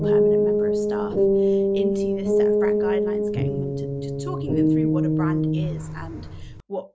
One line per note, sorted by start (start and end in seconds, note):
0.00 1.11 G#3
1.15 2.24 G3
2.24 3.35 G#3
3.36 4.47 C#3
4.48 5.60 D#3